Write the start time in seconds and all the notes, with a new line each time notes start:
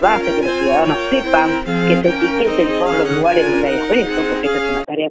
0.00 C#4 F4 A#4 F5
0.23 G5
0.41 C4 C5 G#5
0.65 C#5
0.84 A#3 G5
1.23 C4 E4 C5
1.45 A#4
1.62 F3 C4 G#4 F5
2.03 A#3 C#4 A#4 G5
2.45 C4 D#4 D#5
2.67 G#4
2.84 C#4 F5
3.03 D#4 F#5
3.24 D4 F4 A#4 G#5
3.65 D#4 F#5
4.04 C4 G#4
4.43 C#4 G#4 F5